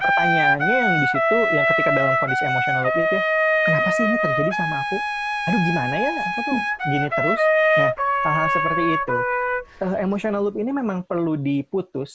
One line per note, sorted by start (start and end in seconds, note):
0.00 0.57 G5
0.59 1.14 F#5
1.14 2.27 E5
2.27 2.84 F#5
2.84 4.51 D#5
4.51 6.77 G#5
6.78 7.07 F#5
7.10 7.37 E5
7.37 7.93 D#5
7.97 9.07 C#5
9.07 9.64 B4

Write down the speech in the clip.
pertanyaannya yang di situ yang ketika dalam kondisi emosional itu ya, kenapa sih ini terjadi sama aku? Aduh gimana ya? Aku tuh gini terus. Nah, hal-hal seperti itu uh, emotional loop ini memang perlu diputus.